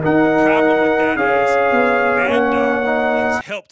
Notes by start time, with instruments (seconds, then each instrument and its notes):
0.00 trombone D#4, tuba D#4, horn A#4, trumpet F#5
1.15 tuba C#4, trombone G#4, horn C#5, trumpet F5
1.71 tuba B3
2.26 tuba A#3, trombone C#4, trumpet F#5
2.85 trombone D#4